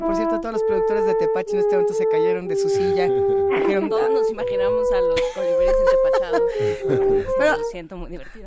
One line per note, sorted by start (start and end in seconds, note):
0.00 0.48 E4
0.51 1.46 A4
1.46 1.91 G#4
1.91 2.40 A4
2.44 3.86 G4
3.86 4.35 A4
4.37 5.34 B4
5.36 6.27 C5
6.27 6.51 A#4
6.51 6.75 G#4
6.80 7.24 G4
7.24 7.49 C5
7.49 7.73 A#4